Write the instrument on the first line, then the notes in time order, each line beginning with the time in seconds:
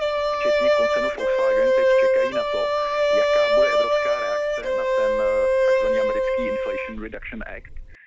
violin
0.00 D5
1.19 C5
2.32 D5
4.63 C5